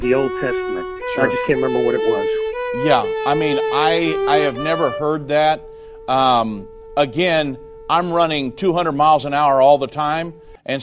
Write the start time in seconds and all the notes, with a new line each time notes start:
0.02 F#4
1.00 B4
1.53 A4
2.52 B4
3.01 A4
4.04 G4
4.55 D5
5.04 A4